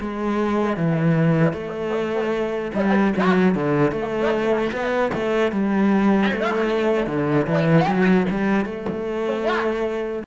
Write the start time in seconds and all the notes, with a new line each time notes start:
0.00 G#3
0.76 E3
1.53 A3
2.73 G3
3.16 F#3
3.54 D3
3.91 A3
4.72 B3
5.12 A3
5.51 G3
6.32 A3
7.06 D3
7.46 E3
7.87 F#3
8.30 G3
8.65 A3